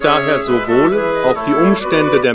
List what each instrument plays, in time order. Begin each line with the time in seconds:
0.00 bassoon C#4, clarinet G#4, oboe C#5, flute E5
0.45 bassoon G#3, oboe B4
0.67 clarinet F#4, oboe A4
0.90 bassoon E3, clarinet G#4, oboe B4
1.13 flute D#5
1.33 bassoon A3, oboe E4, clarinet A4, flute C#5
1.80 bassoon B3, clarinet F#4, oboe B4, flute D5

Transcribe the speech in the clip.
daher sowohl auf die Umstände der